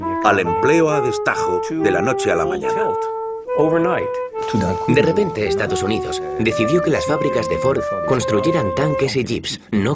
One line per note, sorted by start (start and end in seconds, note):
0.00 0.41 E4
0.43 0.86 A4
0.87 1.30 G#4
1.31 1.74 A4
1.75 2.59 G4
2.59 3.45 A4
3.45 4.30 B4
4.30 5.38 A4
5.41 5.61 G4
5.61 6.47 F#4
6.47 6.91 D5
6.91 7.74 C5
7.74 8.17 D5
8.19 9.05 C5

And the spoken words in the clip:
al empleo a destajo de la noche a la mañana. De repente, Estados Unidos decidió que las fábricas de Ford construyeran tanques y jeeps, no